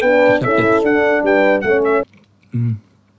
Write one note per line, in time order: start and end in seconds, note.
0.00 0.42 B3
0.00 0.44 D4
0.00 0.41 B4
0.00 0.40 G5
0.43 0.82 C#4
0.43 0.84 E4
0.43 1.23 A4
0.43 0.83 E5
0.82 1.22 D4
0.82 1.64 D4
0.82 1.24 F#5
1.22 1.63 G3
1.22 1.64 B4
1.22 1.61 G5
1.61 2.03 A3
1.61 2.03 C#4
1.61 1.81 F#5
1.67 2.03 C#5
1.84 2.03 E5